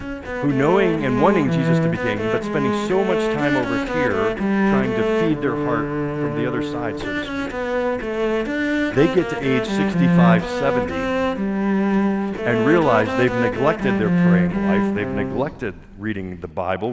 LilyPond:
\new Staff \with { instrumentName = "cello" } { \time 4/4 \tempo 4 = 124 cis'8 b8 a4 gis4 e4 | b8 a8 gis4 a4 d'8 cis'8 | b8 a8 g4 a4 d4~ | d2~ d8 d'8 cis'8 b8~ |
b8 a4 d'4 c'8 ais8 a8 | g8 f4 b4 c'4 g8~ | g4. a4 b8 c'8 b8 | a8 g8 f4 g4 c4 | }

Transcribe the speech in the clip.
who, knowing and wanting Jesus to be king, but spending so much time over here trying to feed their heart from the other side, so to speak, they get to age 65, 70, and realize they've neglected their praying life. They've neglected reading the Bible,